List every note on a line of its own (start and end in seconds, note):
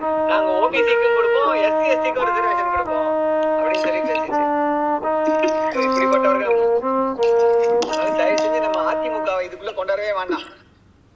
0.00 0.71 D#4
0.74 1.44 A#4
1.44 2.16 D#4
2.20 2.85 F4
2.85 4.28 D#4
4.30 5.01 D4
5.03 5.73 D#4
5.73 6.44 C4
6.44 6.80 A#3
6.80 7.16 C4
7.16 7.87 A#3
7.88 9.31 D#4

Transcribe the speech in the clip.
நாங்க ஓபிசிக்கும் கொடுப்போம் எஸ்சி எஸ்டிக்கும் ரிசர்வேஷன் கொடுப்போம். அப்படின்னு சொல்லி பேசிச்சு. இப்படிப்பட்டவர்கள் அதனால தயவு செஞ்சு நம்ம அதிமுக வை இதுக்குள்ள கொண்டு வரவே வேண்டாம்.